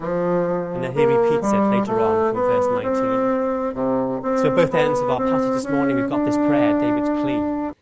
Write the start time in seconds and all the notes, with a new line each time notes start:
0.00 F3
0.95 A#3
1.41 G3
1.86 A3
2.33 B3
2.82 C4
3.74 C3
4.22 C4
4.70 B3
5.16 C4
5.62 C#4
6.09 D4